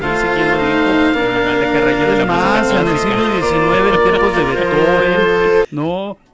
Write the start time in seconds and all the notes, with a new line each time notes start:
0.00 A3 F4 C5 F5
0.57 D#4
1.12 A#3 D4 A#4
2.28 A3 C4 C5
2.84 F4 D#5
3.40 A#3 D5
3.96 A#4
4.54 F3 C5
5.13 A4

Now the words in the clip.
dice? ¿Quién lo dijo? El manual de Carreño de la música clásica. en el siglo XIX, en tiempos de Beethoven, ¿no?